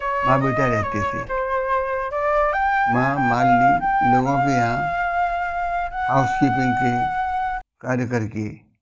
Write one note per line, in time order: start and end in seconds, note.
0.00 0.40 C#5
0.40 0.82 D#5
0.82 1.25 C#5
1.28 2.11 C5
2.11 2.52 D5
2.52 2.93 G5
2.93 3.14 G#5
3.15 3.36 G5
3.37 3.79 F5
3.80 4.22 G5
4.24 5.90 F5
5.90 7.60 F#5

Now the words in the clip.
माँ बेटा रहते थे। माँ मालिनी लोगों के यहाँ हाउसकीपिंग के कार्य करके